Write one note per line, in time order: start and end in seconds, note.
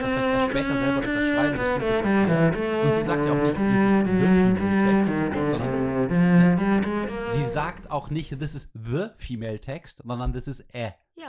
0.00 0.50 C4
0.52 1.02 C#4
1.05 1.55 D4
1.56 1.80 B3
1.80 2.03 A3
2.03 2.27 G3
2.27 2.53 E3
2.54 3.05 A3
3.05 3.55 D3
3.56 4.05 G3
4.05 4.55 F#3
4.59 5.06 G3
5.06 5.32 D#3
5.33 5.59 D3
5.59 6.09 C3
6.09 6.58 F3
6.58 6.83 G3
6.84 7.07 G#3
7.07 7.58 A#3